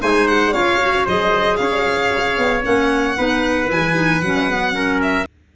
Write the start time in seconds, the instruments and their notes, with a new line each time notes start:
0.00 tuba G#3, clarinet D#4, trumpet C5, violin G#5
0.27 violin F#5
0.52 tuba C#4, clarinet F4, trumpet C#5, violin F5
0.81 clarinet F#4
1.04 tuba F#3, clarinet G#4, trumpet C5, violin D#5
1.56 tuba C#4, trumpet C#5, violin F5
2.37 tuba B3
2.62 tuba A#3, clarinet C#4, violin F#5
3.16 tuba B3, clarinet D#4, trumpet B4
3.65 tuba E3, clarinet E4, violin G#5
3.93 clarinet D#4
4.21 tuba F#3, clarinet C#4, violin F#5
4.49 clarinet B3
4.72 clarinet C#4, trumpet A#4
5.02 violin E5